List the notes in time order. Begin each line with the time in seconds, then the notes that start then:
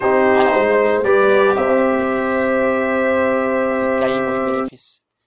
0.00 C4 D#4 G4 C5
0.52 G#3 C5
1.03 G3 G4 B4 D5
1.56 C4 C5 E5